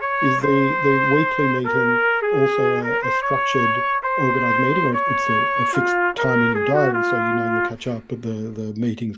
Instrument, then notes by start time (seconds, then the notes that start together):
trumpet
0.00 C#5
0.42 C5
1.64 A#4
2.22 G#4
2.83 A#4
3.02 C5
3.21 C#5
4.02 C5
4.93 C#5
5.73 F4
6.17 A#4
6.54 G#4
6.74 F#4
6.93 F4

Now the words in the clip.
Is the the weekly meeting also a, a structured, organized meeting, or it's a, a, fixed time in your diary, so you know you'll catch up, but the the meetings